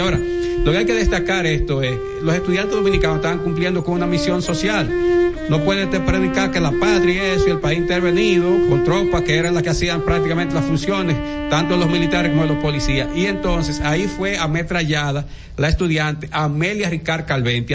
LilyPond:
\new Staff \with { instrumentName = "viola" } { \time 4/4 \tempo 4 = 132 f'1 | g'1~ | g'8. d'4 dis'4 f'4 dis'16~ | dis'16 d'8 c'2 f'4 g'16~ |
g'8. f'2.~ f'16~ | f'4.~ f'16 g'4 cis'4 d'16~ | d'1~ | d'1 | }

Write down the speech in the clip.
Ahora, lo que hay que destacar esto es, los estudiantes dominicanos estaban cumpliendo con una misión social. No puede te predicar que la patria y eso y el país intervenido con tropas que eran las que hacían prácticamente las funciones, tanto de los militares como de los policías. Y entonces ahí fue ametrallada la estudiante Amelia Ricard Calventi.